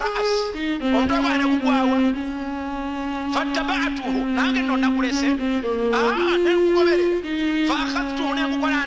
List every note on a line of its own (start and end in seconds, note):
0.00 0.53 G#4
0.54 0.80 D#4
0.80 1.07 C4
1.07 1.60 C#4
1.60 2.13 C4
2.14 4.01 C#4
4.03 5.09 C4
5.09 5.36 C#4
5.38 5.62 C4
5.62 6.15 A#3
6.15 7.22 F4
7.23 7.75 D#4
7.75 8.82 C#4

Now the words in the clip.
rasi omutwe gwange negugwawa fattabatuhu. Nange no nagulese aa nengugoberera fa akhadhtuhu nengukola